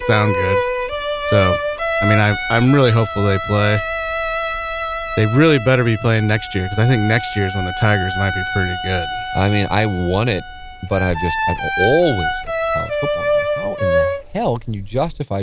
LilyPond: \new Staff \with { instrumentName = "violin" } { \time 4/4 \tempo 4 = 135 b'2 d''2 | e''4 fis''4 e''2~ | e''1~ | e''4.~ e''16 fis''2~ fis''16~ |
fis''1~ | fis''1~ | fis''8 g''8 a''4 g''4 fis''4 | e''4 d''2 cis''4 | }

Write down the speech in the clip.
sound good. So, I mean, I, I'm really hopeful they play. They really better be playing next year because I think next year is when the Tigers might be pretty good. I mean, I won it, but I've just I've always looked at college football and gone, how in the hell can you justify